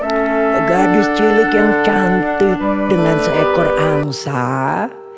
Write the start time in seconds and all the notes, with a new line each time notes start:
0.00 A3 C#4 A4 E5
0.73 D4 F#5
1.53 D3
2.19 D4
2.59 G3 B4 D5
2.95 A3
3.30 B3 G4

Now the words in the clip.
gadis cilik yang cantik dengan seekor angsa,